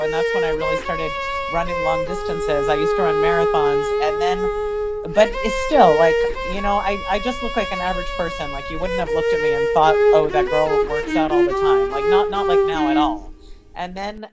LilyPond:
\new Staff \with { instrumentName = "viola" } { \time 4/4 \tempo 4 = 146 ais'4. c''8 cis''2 | c''4 gis'2.~ | gis'1~ | gis'8 ais'8 c''4 ais'4. c''8 |
cis''1~ | cis''4. b'8 ais'2 | gis'4 fis'8 b'8 gis'8 ais'8 dis'8 f'8 | g'4 gis'4 g'4 dis'4 | }